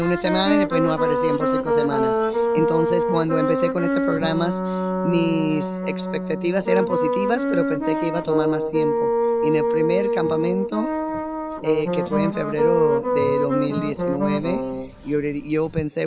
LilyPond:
\new Staff \with { instrumentName = "bassoon" } { \time 4/4 \tempo 4 = 129 f'8 dis'8 d'8 c'8 b4 c'8 ais8 | a4 ais2 c'4 | cis'4 fis2.~ | fis2~ fis16 ais8 b4 cis'16~ |
cis'8. dis'4 dis4 ais4~ ais16~ | ais2. dis'4~ | dis'4 dis8 f8 g8 gis8 ais4 | b4 c'8 gis8 f8 g8 c4 | }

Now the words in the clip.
una semana y después no aparecían por cinco semanas. Entonces, cuando empecé con estos programas, mis expectativas eran positivas, pero pensé que iba a tomar más tiempo. Y en el primer campamento, eh, que fue en febrero de 2019, yo, yo pensé,